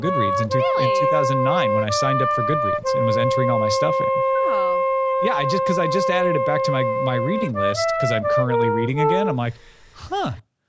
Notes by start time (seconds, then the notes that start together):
0.00 C#5
0.49 C5
1.87 D5
2.83 C5
7.53 D5
7.74 E5
8.21 D5
8.44 A#4
8.92 A4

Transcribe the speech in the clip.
Goodreads in, two, Really? in 2009 when I signed up for Goodreads and was entering all my stuff in. oh, Yeah, I just because I just added it back to my my reading list because I'm currently reading again. I'm like, huh,